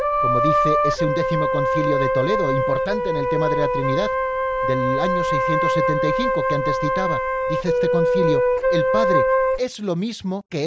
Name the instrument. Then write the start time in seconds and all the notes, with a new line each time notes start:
flute
0.00 D5
0.97 C5
2.87 B4
3.81 C5
7.65 B4
8.61 C5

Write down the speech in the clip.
como dice ese undécimo concilio de Toledo, importante en el tema de la Trinidad, del año 675 que antes citaba, dice este concilio, el Padre es lo mismo que